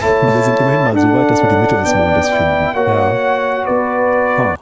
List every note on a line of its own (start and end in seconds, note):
0.00 0.92 A3
0.00 0.91 E4
0.00 0.93 C#5
0.00 0.91 A5
0.92 2.28 D4
0.92 1.38 D4
0.92 1.84 A4
0.92 1.84 F#5
1.38 1.83 C#4
1.84 2.73 B3
1.84 2.74 D5
1.84 2.74 G5
2.31 2.75 E4
2.73 3.64 A#3
2.73 4.56 F#4
2.73 3.64 C#5
2.73 3.65 F#5
3.64 4.56 B3
3.64 4.55 B4
3.64 4.56 D5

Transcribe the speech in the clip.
Wir sind immerhin mal so weit, dass wir die Mitte des Mondes finden. Ja. Huh.